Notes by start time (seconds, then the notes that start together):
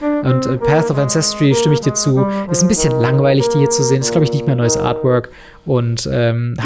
0.00 D4
0.24 C4
0.60 A#3
0.91 G#3
1.49 A#3
1.81 G#3
2.15 G3
2.46 F3
2.74 D#3
3.38 A#3
3.98 A#2
4.59 D#3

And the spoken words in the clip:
Und äh, Path of Ancestry, stimme ich dir zu, ist ein bisschen langweilig, die hier zu sehen. Ist, glaube ich, nicht mehr neues Artwork. Und ähm, Ja.